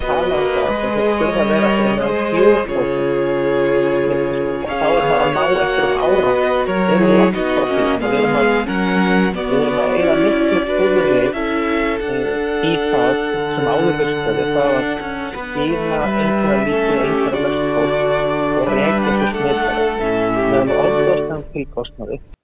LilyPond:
<<
  \new Staff \with { instrumentName = "violin" } { \time 4/4 \tempo 4 = 90 dis''1 | cis''2. f''4 | fis''4 dis''4 cis''4 dis''4 | f''4 fis''4 d''2~ |
d''4 e''4 fis''2~ | fis''1 | e''2 d''2 | e''8 fis''16 g''16 fis''4 e''4 d''4 | }
  \new Staff \with { instrumentName = "violin" } { \time 4/4 b'4.~ b'16 cis''4~ cis''16 c''4 | gis'2. cis''4~ | cis''4 b'4 ais'8 gis'8 fis'4 | gis'4 ais'4 fis'2 |
b'4 a'2.~ | a'2. b'4~ | b'4 a'8 g'8 fis'2 | b'4 a'4. g'8 fis'4 | }
  \new Staff \with { instrumentName = "viola" } { \time 4/4 fis'4 gis'4 ais'4 gis'4 | f'2. gis'4 | fis'2~ fis'8 e'8 dis'8 cis'8 | b4 cis'4 b4 e'4 |
fis'4 e'4 d'2~ | d'1~ | d'4 cis'4 d'2~ | d'2 cis'4 a4 | }
  \new Staff \with { instrumentName = "cello" } { \time 4/4 b8 ais8 gis4 g4 gis4 | cis2. cis'8 b8 | ais4 b4 fis4 b8 ais8 | gis4 fis4 b4 cis'4 |
d'4 cis'4 d'2 | d2 d'8 cis'8 b8 a8 | g4 a4 d2 | g4 a4 a,4 d4 | }
>>